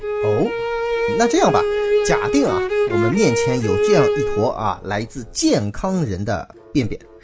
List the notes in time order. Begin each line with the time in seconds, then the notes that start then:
0.00 G#4
0.44 A#4
1.34 G#4
2.47 F#4
2.69 G#4
2.90 F4
3.13 A#4
3.62 G#4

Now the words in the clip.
哦，那这样吧，假定啊，我们面前有这样一坨啊，来自健康人的便便，